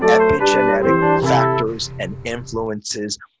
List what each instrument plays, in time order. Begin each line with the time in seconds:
0.00 tuba F#3, trombone A3, horn A4, trumpet D5
0.19 trumpet C5
0.38 tuba G3, trombone D4, horn G4, trumpet B4
0.81 tuba E3, trombone C4, trumpet C5
1.00 trombone D4
1.22 tuba C3, trombone E4, trumpet A4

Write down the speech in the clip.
epigenetic factors and influences